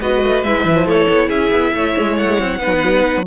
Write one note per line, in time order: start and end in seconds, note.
0.00 0.23 B3
0.00 0.44 F#4
0.00 0.87 B4
0.00 0.43 D#5
0.23 0.43 A3
0.43 0.64 G#3
0.43 2.61 E4
0.43 0.87 E5
0.64 0.84 E3
0.84 1.06 A3
0.84 1.28 A4
0.84 1.29 C#5
1.08 1.29 B3
1.28 1.51 C#4
1.28 1.71 G#4
1.28 2.16 E5
1.51 1.72 B3
1.73 1.95 A3
1.73 2.59 C#5
1.96 2.17 G#3
2.17 2.38 A3
2.17 3.23 F#5
2.39 2.58 C4
2.58 3.23 B3
2.58 3.23 D#4
2.58 3.23 B4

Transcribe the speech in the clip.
vivenciando agora, sejam dores de cabeça ou